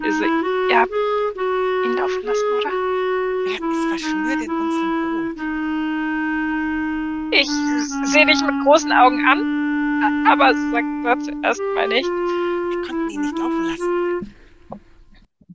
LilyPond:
\new Staff \with { instrumentName = "clarinet" } { \time 4/4 \tempo 4 = 135 dis'8 e'8 fis'4 gis'4 fis'4~ | fis'4 gis'4 fis'2 | e'4 dis'4 e'2 | dis'1~ |
dis'8. d'4 cis'2 d'16~ | d'1~ | d'2 g'4 f'4~ | f'4 e'8 d'8 e'4 f'4 | }